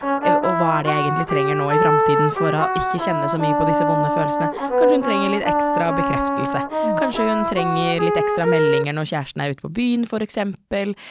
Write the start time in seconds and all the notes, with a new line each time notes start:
0.01 C#4
0.21 D4
0.43 E4
0.85 F#4
1.28 G4
1.68 A4
2.35 G4
2.59 F#4
2.98 E4
3.38 D4
4.59 C#4
4.69 B3
5.00 C#4
5.44 D4
5.85 C#4
6.70 D#4
7.15 E4
7.56 F#4
7.98 G#4
8.42 A#4